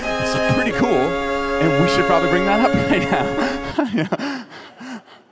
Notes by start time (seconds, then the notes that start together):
0.00 C4 G#4 D#5 G#5
0.69 C#4 C#5 F5